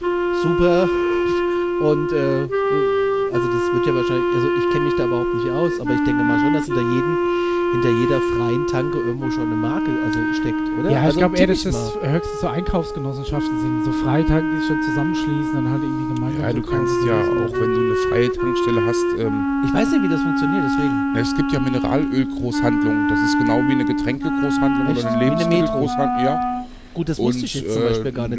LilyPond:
\new Staff \with { instrumentName = "clarinet" } { \time 4/4 \tempo 4 = 72 f'2. g'4 | f'2. d'4 | f'2. dis'4~ | dis'2 gis'2 |
dis'1 | f'4 fis'4 f'4 cis'4~ | cis'2. d'4~ | d'4 cis'4 a4 b4 | }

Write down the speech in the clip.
super und äh, also das wird ja wahrscheinlich, also ich kenne mich da überhaupt nicht aus, aber ich denke mal schon, dass hinter jedem, hinter jeder freien Tanke irgendwo schon eine Marke also steckt, oder? Ja, also ich glaube eher, dass das höchstens so Einkaufsgenossenschaften sind. So Freitag, die sich dann zusammenschließen, dann halt irgendwie gemeinsam. ja so du kannst ja der auch, wenn du eine freie Tankstelle hast, ähm, Ich weiß nicht, wie das funktioniert, deswegen. Na, Es gibt ja Mineralölgroßhandlungen. Das ist genau wie eine Getränkegroßhandlung oder eine Lebensmittelgroßhandlung. Ja. Gut, das wusste ich jetzt zum äh, Beispiel gar nicht.